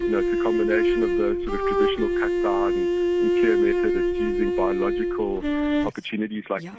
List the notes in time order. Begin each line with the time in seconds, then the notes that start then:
0.00 F4
1.47 G4
1.96 F4
5.41 D4